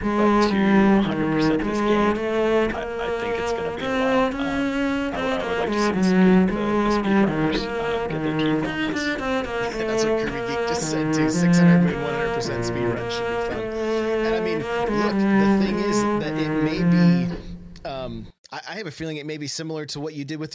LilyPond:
\new Staff \with { instrumentName = "cello" } { \time 4/4 \tempo 4 = 111 gis4 g4 dis4 gis4 | a4 ais2 c'4 | cis'4. c'8 ais8 gis8 fis4 | gis4 g8 dis8 ais4 dis4 |
dis'8 d'8 c'8 ais8 a4 ais4 | dis4 f4 ais4 ais,4 | ais4 a2 ais8 gis8 | g4 gis4 dis4 f4 | }